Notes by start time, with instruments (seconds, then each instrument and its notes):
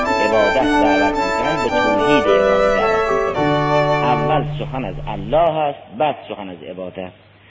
0.00 tuba C#4, trombone E4, flute A4, violin A5
0.32 violin G5
0.59 tuba D4, trombone D4, violin F#5
0.84 violin G5
1.14 tuba C#4, trombone E4, violin A5
1.44 violin G5
1.57 violin A5
1.68 tuba B3, trombone D4, flute D5, violin G5
1.98 tuba A3, violin F#5
2.24 tuba G3, trombone B4, violin E5
2.78 tuba A3, trombone A4, flute C#5
3.06 trombone G4
3.33 tuba D3, trombone F#4, flute A4, violin D5